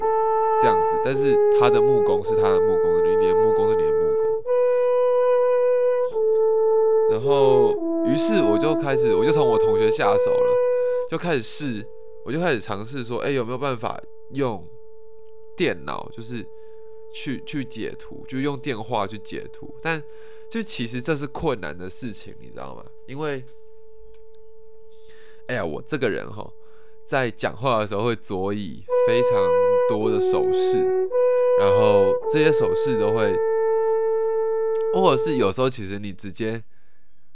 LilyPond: \new Staff \with { instrumentName = "horn" } { \time 4/4 \tempo 4 = 54 a'4 gis'4 a'2 | b'4. a'4 gis'8 e'4 | a'4 b'4 a'2~ | a'1~ |
a'1~ | a'1~ | a'2 b'4 fis'4 | b'4 a'2. | }